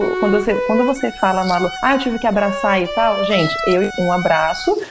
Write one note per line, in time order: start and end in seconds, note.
0.00 0.46 F#4
0.49 0.95 B4
0.95 2.35 F#5
2.35 2.83 C#5
2.85 3.30 D5
3.30 3.78 E5
3.78 4.72 F#5